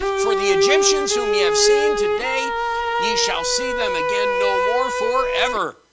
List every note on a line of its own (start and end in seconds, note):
0.00 1.09 G4
1.09 2.20 G#4
2.22 3.33 A#4
3.33 5.56 B4